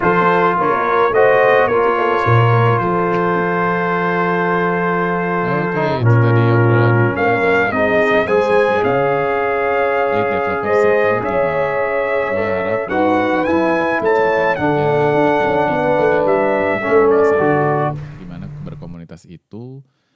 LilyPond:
<<
  \new Staff \with { instrumentName = "trumpet" } { \time 4/4 \tempo 4 = 107 c''4 cis''4 dis''4 cis''4~ | cis''4 c''2.~ | c''2~ c''8. ais'4~ ais'16~ | ais'8. f''4 dis''4 gis''4 f''16~ |
f''2. dis''4 | e''2. fis''4 | gis''4 a''4 fis''2~ | fis''4 e''4. d''4. | }
  \new Staff \with { instrumentName = "horn" } { \time 4/4 a'4 ais'4 c''4 ais'8 a'8 | ais'4 a'2.~ | a'2~ a'8. f'4~ f'16~ | f'8. ais'4 gis'4 c''4 cis''16~ |
cis''2. c''4 | cis''2. b'4~ | b'4 cis''4 a'2 | b'2 a'2 | }
  \new Staff \with { instrumentName = "trombone" } { \time 4/4 f'2 fis'4 f'4~ | f'1~ | f'2~ f'16 dis'8 cis'4~ cis'16~ | cis'4.~ cis'16 dis'4 gis'4~ gis'16~ |
gis'1~ | gis'2 a'4 fis'4 | e'2 d'2~ | d'2 cis'4 fis'4 | }
  \new Staff \with { instrumentName = "tuba" } { \time 4/4 f4 ais4 a4 ais4 | ais,4 f2.~ | f2~ f8. ais,4~ ais,16~ | ais,8. ais4 c'4 gis4 cis'16~ |
cis'2. gis4 | cis'2. dis'4 | e'4 a4 d4 d'8 cis'8 | b8 a8 g4 a4 d4 | }
>>